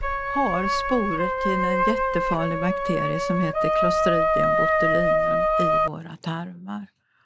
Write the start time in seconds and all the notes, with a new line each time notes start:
0.01 C#5
1.18 C5
2.37 C#5
3.53 D#5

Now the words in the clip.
har sporer till en jättefarlig bakterie som heter Clostridium botulinum i våra tarmar.